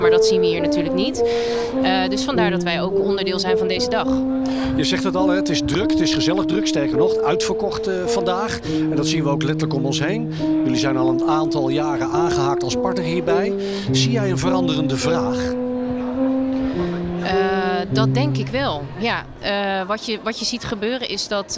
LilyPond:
\new Staff \with { instrumentName = "tuba" } { \time 4/4 \tempo 4 = 104 a4 d'8 c'8 ais4 c'4 | f4 g4 a8 b8 c'4~ | c'4 d'4 dis'2 | a2 ais4 dis4~ |
dis2 dis'4 e'4~ | e'4 f'4 b4 g4 | c4 c'4 b2 | c'4 f4 g4 c4 | }